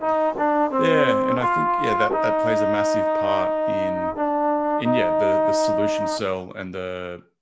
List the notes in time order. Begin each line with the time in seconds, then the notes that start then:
0.00 D#4
0.37 D4
0.71 C4
1.41 F4
2.12 D#4
4.15 D4
4.84 D#4